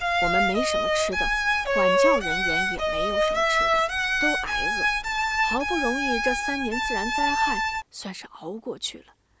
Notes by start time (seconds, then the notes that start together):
0.00 F5
0.54 D#5
1.12 G#5
1.65 C#5
2.20 F#5
2.79 D#5
3.34 E5
3.88 F#5
4.47 G#5
5.03 A5
5.60 G#5
6.70 A5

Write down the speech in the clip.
我们没什么吃的。管教人员也没有什么吃的，都挨饿。好不容易这三年自然灾害算是熬过去了。